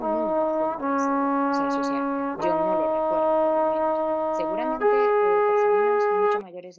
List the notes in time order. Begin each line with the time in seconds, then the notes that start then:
0.00 D#4
0.79 C#4
2.40 D#4
4.80 G#4